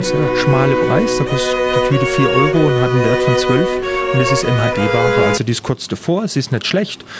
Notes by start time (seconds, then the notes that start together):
0.00 B2 D#4 F#4 B4
1.26 B3 F#4 B4 D#5
1.91 A#3 C#5
2.52 B3 B4 D#5
3.82 A#3 C#5
4.42 B3 B4 D#5
4.75 A#3 G#4 F5
5.04 G#3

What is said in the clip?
sehr schmalen Preis. Da kostet die Tüte 4 Euro und hat einen Wert von 12. Und das ist MHD-Ware. Also die ist kurz davor, es ist nicht schlecht.